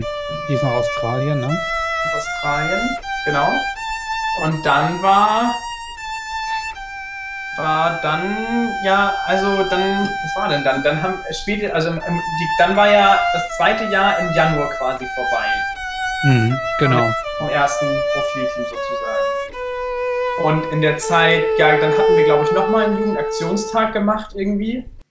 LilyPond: \new Staff \with { instrumentName = "violin" } { \time 4/4 \tempo 4 = 80 d''2 e''4 f''4 | g''4 a''4 ais''2 | a''4 g''2.~ | g''1 |
a''4 f''4 e''2 | g''4 fis''4 e''4 d''4~ | d''4 cis''4 b'2 | a'1 | }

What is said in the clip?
Die ist nach Australien, ne? Nach Australien, genau. Und dann war, war dann, ja, also dann, was war denn dann? Dann haben später, also im, die, dann war ja das zweite Jahr im Januar quasi vorbei. Mhm, genau. vom ersten Profilteam sozusagen. Und in der Zeit, ja, dann hatten wir, glaube ich, nochmal einen Jugendaktionstag gemacht irgendwie.